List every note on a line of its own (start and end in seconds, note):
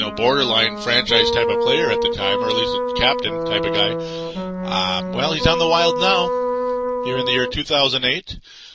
0.00 1.07 G#3
1.08 2.15 A#3
2.17 3.24 B3
3.24 4.31 E3
4.34 5.37 F#3
5.37 7.51 B3